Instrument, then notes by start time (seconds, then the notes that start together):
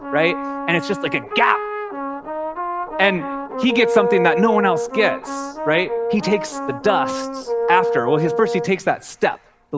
trombone
0.00 C#4
1.30 G#4
1.91 C#4
2.24 D#4
2.55 F4
2.90 D#4
3.18 C#4
3.51 C4
3.67 A#3
4.89 C4
5.25 C#4
5.54 D#4
5.86 A#3
6.20 D#4
6.50 C#4
6.81 C4
7.44 A#3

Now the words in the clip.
right? And it's just like a gap. And he gets something that no one else gets, right? He takes the dust after. Well, his, first he takes that step, the